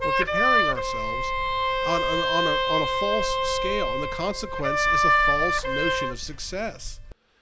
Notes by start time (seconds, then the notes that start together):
0.00 C5
0.26 D5
0.75 C5
4.63 D5
5.63 C5